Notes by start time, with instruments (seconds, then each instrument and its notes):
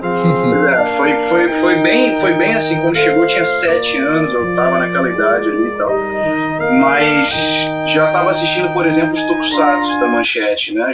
0.00 tuba F3, trombone C4, horn G#4, trumpet F5
0.73 tuba A#3, trombone D4, horn A#4
1.46 tuba D#4, trombone D#4, trumpet G5
2.19 tuba D#3
2.93 tuba A3, trombone F4, horn C5, trumpet F5
3.67 tuba A#3, horn A#4, trumpet D5
4.41 tuba F3
5.13 tuba G#3
5.86 tuba G3, trombone D#4, trumpet D#5
6.21 tuba D#3
6.58 tuba A#3, trumpet F5
6.98 trombone D4
7.30 tuba D#3, trombone D#4, trumpet G5
8.79 tuba D#4
9.14 trumpet G#5
9.50 tuba D4, trombone F4, trumpet A#5
9.88 trumpet G#5